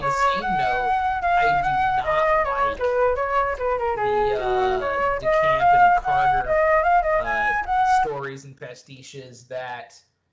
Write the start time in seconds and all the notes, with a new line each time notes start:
0.01 C#5
0.41 F#5
1.22 F5
1.62 F#5
2.03 D#5
2.45 C#5
2.78 B4
3.15 C#5
3.58 B4
3.78 A#4
3.96 G#4
4.39 F#4
4.79 C#5
5.22 D#5
5.59 F5
6.02 F#5
6.45 D#5
6.83 F5
7.02 D#5
7.24 G#5
7.65 F#5